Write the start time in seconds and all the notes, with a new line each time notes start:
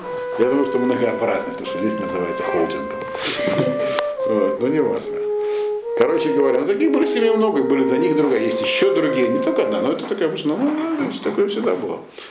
0.02 B4
1.64 C5
3.34 D5
4.16 C5
4.58 A#4
5.02 G#4
5.82 A#4
6.68 G#4
7.51 A#4
8.33 C5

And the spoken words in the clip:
Я думаю, что многообразный, то, что здесь называется холдингом. Но не важно. Короче говоря, ну таких были семьи много, были до них другая. Есть еще другие, не только одна, но это такая в основном, ну, такое всегда было.